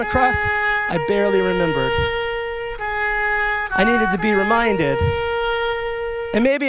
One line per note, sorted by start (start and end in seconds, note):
0.00 0.92 G#4
0.94 2.78 A#4
2.78 3.70 G#4
3.70 4.16 F#4
4.18 4.60 G#4
4.60 6.45 A#4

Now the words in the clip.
across, I barely remembered. I needed to be reminded. And maybe